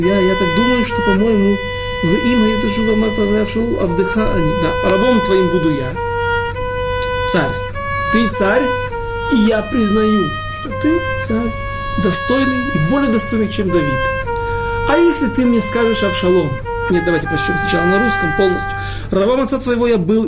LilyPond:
\new Staff \with { instrumentName = "oboe" } { \time 4/4 \tempo 4 = 101 b'4. ais'8 b'2~ | b'2~ b'8 ais'8 b'4~ | b'2 ais'4 b'4~ | b'4 cis''4 b'4 ais'4 |
dis''2 c''4 cis''4~ | cis''2. c''4 | ais'2 c''2 | ais'8 gis'8 g'2. | }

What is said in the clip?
я, я так думаю, что, по-моему, в им это жува Авшалу, а вдыха они. Да, рабом твоим буду я, царь. Ты царь, и я признаю, что ты царь достойный и более достойный, чем Давид. А если ты мне скажешь Авшалом, нет, давайте прочтем сначала на русском полностью. Рабом отца твоего я был